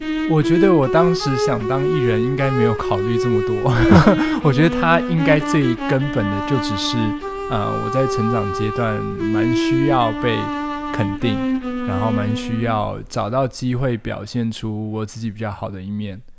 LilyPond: \new Staff \with { instrumentName = "viola" } { \time 4/4 \tempo 4 = 150 dis'4 e'4 fis'4 gis'4 | fis'2 gis'4 fis'4~ | fis'4. e'8 dis'4 b4~ | b4 cis'8 d'8 e'8 cis'8 d'4~ |
d'2 g'2~ | g'2. e'4~ | e'4 d'2. | c'4 b2. | }